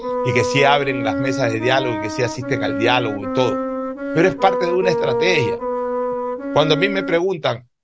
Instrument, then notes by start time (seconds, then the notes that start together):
bassoon
0.00 B3
0.79 C#4
1.58 D#4
2.40 C#4
3.20 C4
3.95 C#4
4.37 B3
4.80 A#3
5.58 B3
6.37 C#4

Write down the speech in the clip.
y que sí abren las mesas de diálogo y que sí asisten al diálogo y todo. Pero es parte de una estrategia. Cuando a mí me preguntan,